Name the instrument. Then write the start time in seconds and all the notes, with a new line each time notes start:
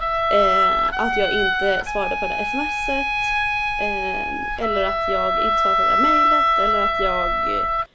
oboe
0.00 E5
0.91 F#5
1.85 G#5
4.62 E5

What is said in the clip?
eh, att jag inte svarade på det där smset. Eh, eller att jag inte svarade på det där mejlet. Eller att jag